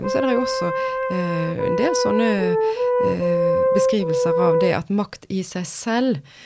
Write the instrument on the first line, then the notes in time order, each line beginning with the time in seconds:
horn
0.02 C5
1.57 B4
2.38 A4
2.75 B4
3.19 C5
3.99 B4